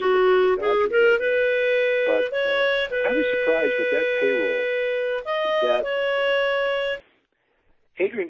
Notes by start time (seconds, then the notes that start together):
0.00 F#4
0.59 G#4
0.89 A#4
1.19 B4
2.31 C#5
2.90 B4
5.24 D#5
5.83 C#5